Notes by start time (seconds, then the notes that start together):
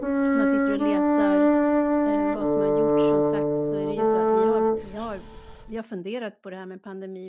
0.00 C#4
0.77 D4
2.38 D3
3.95 A3